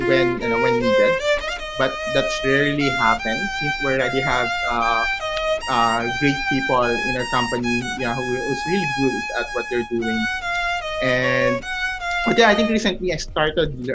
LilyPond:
\new Staff \with { instrumentName = "violin" } { \time 4/4 \tempo 4 = 150 f'4 ais'4 c''4 d''8 dis''16 f''16 | dis''2. f''4 | g''2 f''2 | g''4 dis''4 ais''4 g''4~ |
g''4 gis''4 ais''4 gis''8 fis''8 | gis''1~ | gis''4 fis''4 f''4 dis''4 | cis''4 fis''4 f''4 dis''4 | }